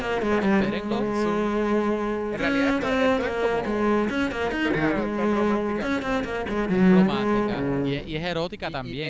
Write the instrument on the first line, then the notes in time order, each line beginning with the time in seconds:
cello
0.00 A#3
0.21 G#3
0.42 G3
0.65 G#3
2.38 C#4
2.82 C4
3.21 A#3
3.65 G#3
4.09 C#4
4.31 A#3
4.51 D#4
4.74 D#3
4.95 G#3
5.81 C#4
6.02 C4
6.24 A#3
6.48 G#3
6.68 F#3
7.10 G#3
7.54 C#3